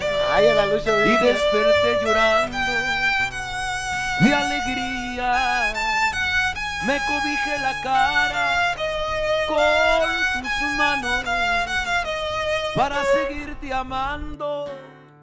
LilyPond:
\new Staff \with { instrumentName = "violin" } { \time 4/4 \tempo 4 = 144 d''2 e''4 d''4~ | d''4 e''4 g''2 | fis''1~ | fis''8. gis''4 a''4 fis''4 gis''16~ |
gis''2. fis''4 | f''4 dis''2 f''4 | fis''4 gis''4. fis''8 f''4 | fis''8 f''8 dis''2 cis''4 | }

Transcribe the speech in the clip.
Ay, a la lucha, güey. y desperté llorando de alegría. Me cobijé la cara con tus manos para seguirte amando